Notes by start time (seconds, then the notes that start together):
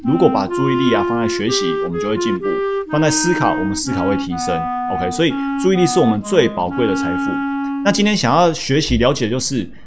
0.00 C4
0.47 F4
1.44 G4
1.90 G#4
2.14 F4
2.39 G4
2.85 D#4
3.82 C#4
4.27 B3
5.25 C#4
5.70 B3
6.18 G#3
6.66 C#4